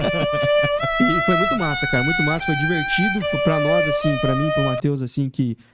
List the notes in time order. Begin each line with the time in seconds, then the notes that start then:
0.00 D5
0.79 E5
1.58 F#5
2.39 G5
3.21 D5
4.00 D#5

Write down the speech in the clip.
E foi muito massa, cara, muito massa, foi divertido Foi pra nós, assim, pra mim, pro Matheus, assim, que